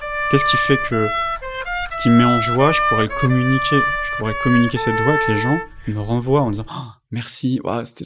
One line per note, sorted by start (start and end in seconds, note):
0.00 0.90 D5
0.90 1.38 E5
1.41 1.64 C5
1.64 1.88 F5
1.90 2.58 E5
2.58 3.05 D5
3.09 3.29 C#5
3.29 4.23 D5
4.24 4.71 C#5
4.74 5.69 A4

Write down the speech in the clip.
Qu'est-ce qui fait que ce qui me met en joie, je pourrais le communiquer? Je pourrais communiquer cette joie que les gens me renvoient en disant oh, merci, c'était